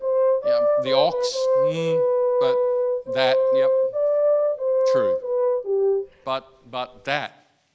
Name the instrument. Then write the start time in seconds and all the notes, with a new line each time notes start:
horn
0.00 C5
0.42 D5
0.85 C5
1.09 B4
1.32 C5
1.74 B4
3.06 C5
3.92 D5
4.58 C5
5.21 B4
5.64 G4